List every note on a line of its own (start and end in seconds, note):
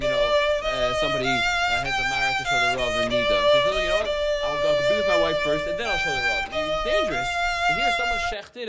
0.01 0.61 D5
0.61 1.23 D#5
1.23 1.84 F5
1.84 2.44 G5
2.44 2.75 F5
2.78 3.08 D#5
3.10 3.72 D5
3.72 4.03 D#5
4.04 5.84 D5
5.84 6.46 G5
6.52 7.10 D#5
7.10 8.33 F5